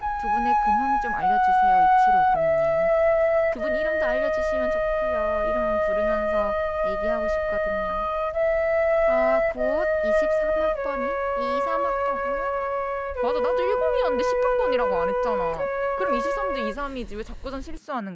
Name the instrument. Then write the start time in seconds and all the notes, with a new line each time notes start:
flute
0.00 G#5
1.20 F#5
2.35 E5
3.57 D#5
8.32 E5
9.56 D#5
10.75 C#5
13.15 B4
15.56 C#5